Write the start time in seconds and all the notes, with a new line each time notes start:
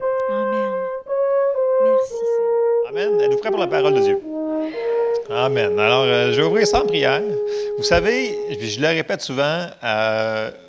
0.00 C5
1.06 C#5
1.54 C5
2.10 A#4
2.89 G#4
3.45 G4
3.56 F4
3.68 G4
4.21 D#4
4.73 A#4
5.26 G#4